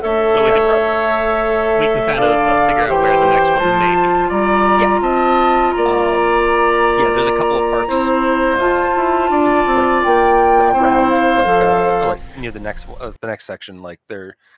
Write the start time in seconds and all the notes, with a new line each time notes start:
0.00 A3 A4 C#5 E5
2.15 D3 D5 F5
2.86 E3 G4 C5 G5
3.58 F3 F4 A5
4.28 G3 D5 A#5
5.00 C4 D#5 A5
5.71 A#3 D5 A#5
7.87 C4 E4 C5
8.58 F4 A5
8.95 E4
9.29 D4 D5
9.65 C4
10.03 A#3 G5
10.73 C4 E4 C5
11.08 F5
11.44 F3 A4